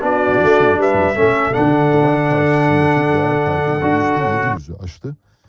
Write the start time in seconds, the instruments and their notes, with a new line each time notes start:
0.00 tuba B3, trombone D4, horn F#4, trumpet D5
0.43 tuba A3
0.77 tuba G3, horn B4, trumpet E5
1.15 tuba A3, trombone C#4, horn A4
1.52 tuba D3, trombone D4, trumpet F#5
3.81 tuba D4, trombone F#4
4.18 tuba C#4